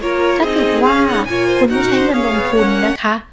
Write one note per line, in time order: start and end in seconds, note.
0.00 0.42 A#3
0.00 0.43 F4
0.00 0.40 A#4
0.00 0.42 C#5
0.40 0.85 C4
0.40 0.86 D#4
0.40 1.25 G#4
0.40 0.84 D#5
0.85 1.28 C#4
0.85 1.08 C#4
0.85 1.06 F5
1.08 1.28 D#4
1.08 1.24 F#5
1.24 1.68 A#3
1.24 1.67 F4
1.24 1.47 C#5
1.24 1.67 G#5
1.47 1.68 C5
1.67 2.11 D#4
1.67 2.10 F#4
1.67 1.92 A#4
1.67 2.11 F#5
1.92 2.13 C5
2.11 2.32 C#4
2.11 2.54 G#4
2.11 2.96 C#5
2.11 2.55 F5
2.36 2.55 B3
2.55 2.96 A#3
2.55 2.96 C#4
2.55 2.96 F#5